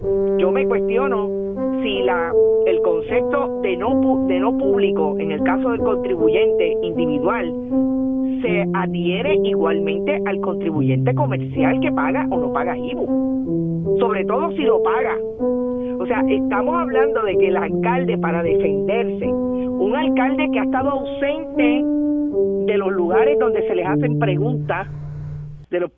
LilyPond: \new Staff \with { instrumentName = "tuba" } { \time 4/4 \tempo 4 = 78 g2 c'8 b8 a4 | b4 c'4 g4 c'8 b8 | a4 b4 c'4 f4 | g2 c4 c'4 |
b4 c'8 e8 g4 a4 | b4 c'8 b8 a8 g8 f4 | g4 b4 c'4 cis'4 | d'4 g4 a4 d4 | }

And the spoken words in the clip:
Yo me cuestiono si la el concepto de no de no público en el caso del contribuyente individual se adhiere igualmente al contribuyente comercial que paga o no paga IVU, sobre todo si lo paga. O sea, estamos hablando de que el alcalde para defenderse, un alcalde que ha estado ausente de los lugares donde se les hacen preguntas, de